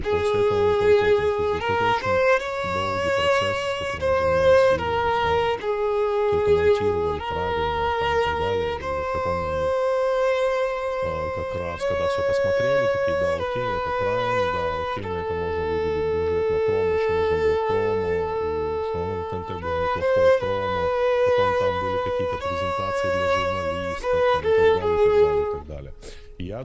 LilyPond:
\new Staff \with { instrumentName = "violin" } { \time 4/4 \tempo 4 = 75 gis'2 ais'8 c''8 cis''4~ | cis''4 c''4 ais'4 gis'4~ | gis'4 ais'2 c''4~ | c''2~ c''8. cis''4~ cis''16~ |
cis''8. b'2 a'4~ a'16~ | a'1~ | a'8 b'8 c''8 b'2~ b'8 | cis''2 b'8 a'8 gis'4 | }